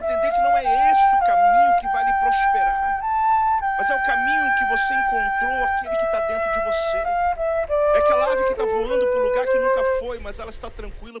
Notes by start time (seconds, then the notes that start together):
0.00 E5
0.30 F5
0.63 G5
1.20 F5
1.82 G5
3.01 A5
3.60 G5
5.85 E5
7.04 F5
7.36 E5
7.68 D5
8.25 C5
8.56 A4
8.88 B4
9.44 C5